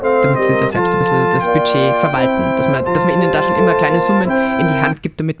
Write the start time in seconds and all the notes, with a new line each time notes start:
0.00 A3 C4 C5 F5
0.35 G3 A#4 D#5
0.71 F3 F4 A4 A5
1.40 A#3 D5 G5
2.13 C4 E4 C5
2.84 F3 F4 A5
3.17 G3
3.55 A3
3.88 A#3
4.23 C4 E4 G5
4.61 A#4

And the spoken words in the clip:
damit sie da selbst ein bisschen das Budget verwalten. Dass man, dass man ihnen da schon immer kleine Summen in die Hand gibt, damit